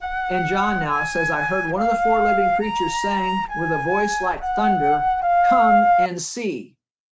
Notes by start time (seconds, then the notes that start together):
0.00 F#5
0.86 G#5
1.76 F5
2.59 A#5
3.48 G#5
4.40 F#5
5.22 F5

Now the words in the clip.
and John now says, I heard one of the four living creatures saying with a voice like thunder, "Come and see,"